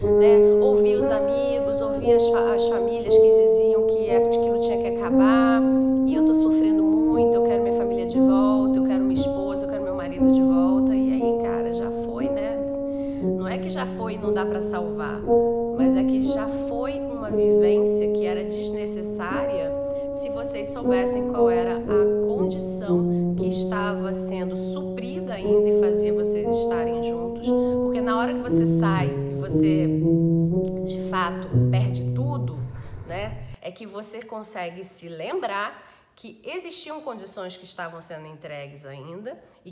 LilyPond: \new Staff \with { instrumentName = "tuba" } { \time 4/4 \tempo 4 = 59 gis4 cis'4 ais4 a4 | ais4 c'4 dis'4 ais4 | c'4 cis'4 c'4 ais4 | cis'4 fis4 gis4 ais8 c'8 |
cis'4 gis2 cis'4~ | cis'8 b8 ais8 gis8 fis8 f8 fis4~ | fis4 gis4 ais4 b4 | e8 cis8 dis8 e8 fis4 b,4 | }